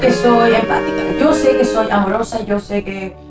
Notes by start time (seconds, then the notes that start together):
0.00 F3 F4 G#4 C#5
0.60 G3 D#4 A#4
1.26 G#3 G#4 C5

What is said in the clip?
que soy empática, yo sé que soy amorosa, yo sé que,